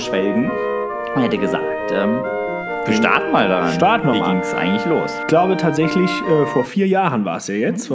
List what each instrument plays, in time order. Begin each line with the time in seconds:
0.00 tuba B3, trombone D#4, horn F#4, trumpet D#5
0.45 tuba G#3, trombone F4, horn B4
0.88 tuba A#3, horn A#4, trumpet D5
1.13 horn G#4
1.33 tuba C4, trombone D#4, horn G4, trumpet D#5
1.59 tuba A#3
1.77 tuba G#3, horn C5
2.00 tuba G3
2.23 tuba G#3, trumpet F5
2.45 tuba F3
2.66 tuba A#3, trombone D4, horn A#4
2.91 tuba G#3
3.11 tuba G3, trombone D#4, trumpet G5
3.35 tuba F3
3.55 tuba G3
3.80 tuba D#3
4.00 tuba A#3, trombone D4, trumpet F5
5.32 tuba D#4, trombone D#4, trumpet G5
5.80 tuba D4, trombone F4, trumpet F5
6.22 tuba A#3, horn D5, trumpet A#5